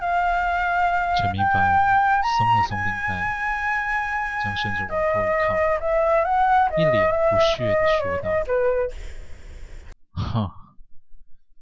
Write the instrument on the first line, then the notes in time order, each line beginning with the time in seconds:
flute
0.00 F5
1.37 G5
2.22 A#5
2.69 G#5
4.89 D#5
5.80 E5
6.24 F#5
6.69 D#5
7.11 E5
7.58 D#5
7.99 C#5
8.22 D#5
8.46 B4